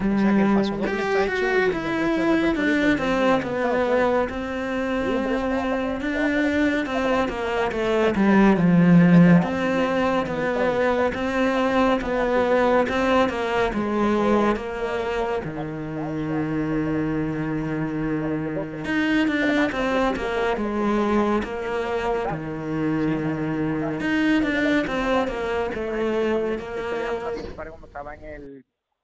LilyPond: \new Staff \with { instrumentName = "cello" } { \time 4/4 \tempo 4 = 70 g4 g'8 fis'8 e'4 d'8 c'8 | b4 c'2 d'4 | c'8 ais8 a8 g8 f4 c'4 | b4 c'4 b4 c'8 ais8 |
gis4 ais4 dis2~ | dis2 dis'8 d'8 c'8 ais8 | gis4 ais4 dis2 | dis'8 d'8 c'8 ais8 a4 ais4 | }